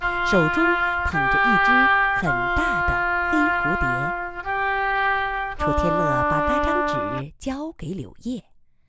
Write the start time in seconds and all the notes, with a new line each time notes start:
0.00 F4
1.12 G4
2.25 F4
4.43 G4
5.58 D4